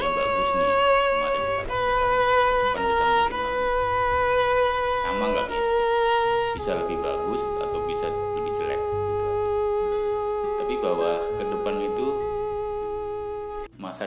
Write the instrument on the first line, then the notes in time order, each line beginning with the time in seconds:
violin
0.00 C#5
1.69 B4
2.75 A#4
3.30 B4
5.48 A#4
6.57 G#4